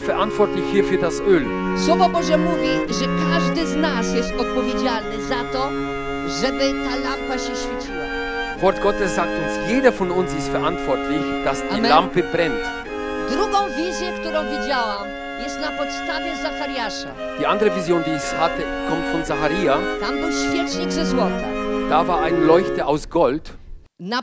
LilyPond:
<<
  \new Staff \with { instrumentName = "violin" } { \time 4/4 \tempo 4 = 84 gis'2 ais'4 c''4 | cis''4 dis''2 f''4~ | f''2. g''4 | gis''2 f''2~ |
f''4 fis''4 gis''2 | fis''4 f''2. | dis''4 f''4 fis''4 gis''8 fis''8 | f''4 dis''2 cis''4 | }
  \new Staff \with { instrumentName = "clarinet" } { \time 4/4 f'2 fis'2 | gis'4 ais'4 gis'2~ | gis'2. ais'4 | c''2 gis'2~ |
gis'4 ais'4 gis'4 c''4~ | c''4 cis''2. | dis''4 cis''2 gis'4~ | gis'4 ais'4 gis'2 | }
  \new Staff \with { instrumentName = "viola" } { \time 4/4 cis'2. dis'4 | cis'2 c'4 cis'4~ | cis'1 | dis'2 cis'2~ |
cis'2 dis'4 gis'4~ | gis'1~ | gis'2 cis'4 dis'4 | cis'4. c'16 ais16 c'4 f'4 | }
  \new Staff \with { instrumentName = "cello" } { \time 4/4 cis2 fis4 f8 dis8 | f4 fis4 gis4 cis4~ | cis4 cis'4 b4 ais4 | gis2 cis4 cis'4 |
c'4 ais4 c'4 gis4~ | gis4 cis'2. | c'4 cis'8 c'8 ais4 c'4 | cis'4 fis4 gis4 cis4 | }
>>